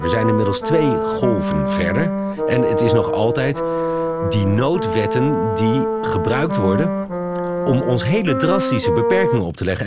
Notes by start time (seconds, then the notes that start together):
0.00 B3
0.61 A3
1.19 G3
2.36 D#3
3.52 E3
4.72 A3
6.47 G3
7.09 F3
8.24 C4
8.81 A#3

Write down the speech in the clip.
We zijn inmiddels twee golven verder. En het is nog altijd die noodwetten die gebruikt worden om ons hele drastische beperkingen op te leggen.